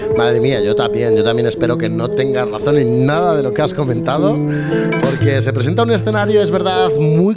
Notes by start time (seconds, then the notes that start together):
0.00 A3
0.52 G#3
1.04 A3
1.55 E3
2.05 G#3
2.59 A3
3.10 G#3
3.63 F#3
3.85 E3
4.14 D3
4.65 E3
5.19 A2
6.20 G#3
6.72 A3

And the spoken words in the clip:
Madre mía, yo también, yo también espero que no tengas razón en nada de lo que has comentado, porque se presenta un escenario, es verdad, muy